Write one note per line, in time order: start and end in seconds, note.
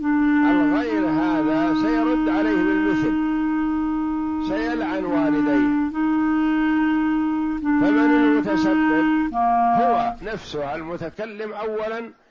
0.00 0.85 D4
0.85 5.07 D#4
5.07 5.91 D4
5.91 7.60 D#4
7.61 8.44 D4
8.44 9.29 D#4
9.30 10.14 A#3